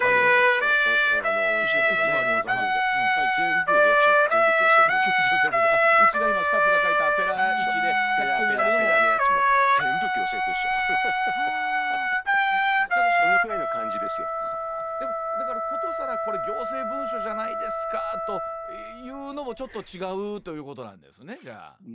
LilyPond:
\new Staff \with { instrumentName = "trumpet" } { \time 4/4 \tempo 4 = 98 b'4 d''4 e''2 | fis''2 d''4 e''4 | fis''4 e''4 d''2 | fis''2 e''4 cis''4 |
fis''1 | g''4 f''4 e''2~ | e''1~ | e''1 | }